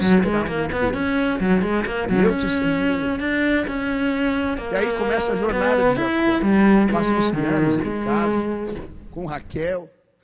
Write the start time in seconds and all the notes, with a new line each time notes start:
0.00 F#3
0.23 G#3
0.46 A#3
0.72 B3
0.93 C#4
1.39 F#3
1.62 G#3
1.85 A#3
2.09 F#3
2.29 C#4
3.19 D4
3.67 C#4
4.57 A#3
5.51 B3
5.96 E4
6.42 G3
6.91 G#3
7.33 D#3
7.83 G#3